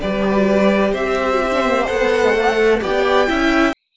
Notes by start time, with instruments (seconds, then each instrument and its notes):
0.00 cello G3, viola G4, violin B4 D5
0.91 cello C4, violin C5 E5
1.86 cello B3, viola A4, violin F#5
2.34 cello A3
2.80 cello B3, viola G4, violin D5 G5
3.27 cello C#4, viola E4, violin E5